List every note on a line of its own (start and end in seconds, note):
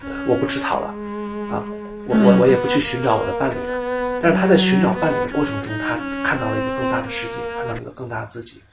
0.01 0.71 C#4
0.71 2.10 G#3
2.10 2.45 C#4
2.45 2.80 B3
2.81 3.52 A#3
3.52 4.23 B3
4.25 4.93 F#3
4.93 5.28 B3
5.31 5.66 C#4
5.66 5.98 D#4
5.98 6.33 C#4
6.34 7.04 C4
7.04 7.75 A#3